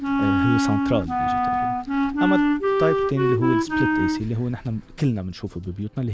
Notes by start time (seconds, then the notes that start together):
0.00 C#4
1.06 B3
1.85 C#4
2.13 D4
2.60 G4
3.14 F#4
3.38 E4
3.66 D#4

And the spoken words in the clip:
آه، هو سنترال بيجي تقريبا. أما ال type الثاني اللي هو ال split AC اللي هو نحن كلنا بنشوفه ببيوتنا اللي